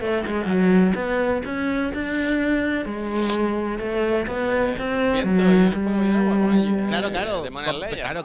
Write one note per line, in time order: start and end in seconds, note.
0.00 0.24 A3
0.26 0.46 G#3
0.46 0.93 F#3
0.95 1.42 B3
1.45 1.92 C#4
1.93 2.85 D4
2.85 3.78 G#3
3.78 4.26 A3
4.26 4.74 B3
4.78 5.23 C4
5.23 5.71 F#3
5.71 7.14 G3